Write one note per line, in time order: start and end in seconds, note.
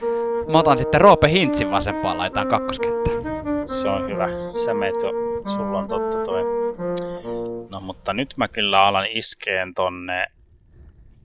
0.00 0.44 A#3
0.45 1.41 D#3
1.41 1.85 D4
1.86 2.31 D#4
2.32 2.76 C4
2.77 3.22 A#3
3.23 3.43 D#4
3.43 3.66 D4
3.67 4.11 C4
4.11 4.52 F3
4.52 5.41 A#3
5.44 5.87 G3
5.87 6.28 A3
6.28 6.72 A#3
6.77 7.21 F3
7.21 7.65 A#2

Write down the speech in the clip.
mä otan sitten Roope Hintsin vasempaan laitaan kakkoskenttä. Se on hyvä. Sä meet jo, sulla on totta toi. No mutta nyt mä kyllä alan iskeen tonne.